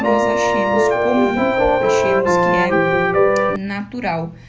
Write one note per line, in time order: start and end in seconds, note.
0.00 0.71 A#3
0.00 1.36 F4
0.00 1.33 D5
0.00 0.90 A#5
0.72 0.94 A3
0.90 1.15 A#3
0.90 2.23 G5
1.15 1.35 G3
1.35 1.57 C4
1.35 1.58 E4
1.35 3.12 C5
1.57 1.80 A#3
1.57 1.80 D4
1.81 2.03 A3
1.81 2.24 E4
2.03 2.26 G3
2.24 2.68 F3
2.24 2.69 F4
2.24 2.68 A5
2.68 2.90 E3
2.68 3.56 G4
2.68 3.13 G5
2.91 3.13 F3
3.12 3.56 G3
3.12 3.56 B4
3.12 3.56 D5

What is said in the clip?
nós achemos comum, achemos que é natural.